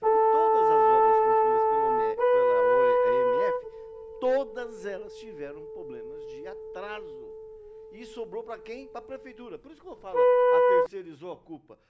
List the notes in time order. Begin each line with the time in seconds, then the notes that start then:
0.02 A4
2.18 B4
3.62 A4
10.13 B4